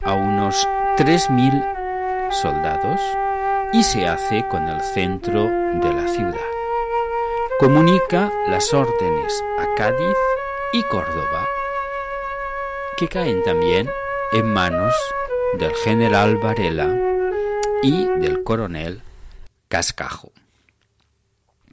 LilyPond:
\new Staff \with { instrumentName = "flute" } { \time 4/4 \tempo 4 = 104 g'2. fis'4 | g'1~ | g'4 f'2 ais'4~ | ais'4 c''4 gis'4 ais'4 |
gis'4 c''4 cis''2~ | cis''2~ cis''8. b'16 ais'4 | cis''4. dis''8 cis''8 b'8 ais'4~ | ais'4 fis'4 gis'4 fis'4 | }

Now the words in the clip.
a unos tres mil soldados y se hace con el centro de la ciudad. Comunica las órdenes a Cádiz y Córdoba, que caen también en manos del general Varela y del coronel Cascajo.